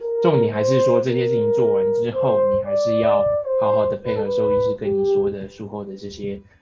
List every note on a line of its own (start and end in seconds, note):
0.00 0.52 A#4
0.52 1.05 C5
1.06 2.12 A#4
2.12 2.64 C5
2.64 3.44 D5
3.44 3.97 C5
4.03 4.16 B4
4.16 4.24 A4
4.24 4.78 B4
4.82 5.35 G4